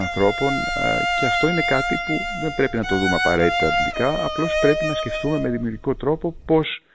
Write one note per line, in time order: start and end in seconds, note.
0.00 2.80 F5
2.83 3.39 F#5
3.39 3.93 F5
3.93 5.62 D#5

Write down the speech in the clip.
ανθρώπων και αυτό είναι κάτι που δεν πρέπει να το δούμε απαραίτητα αρνητικά, απλώς πρέπει να σκεφτούμε με δημιουργικό τρόπο πώς,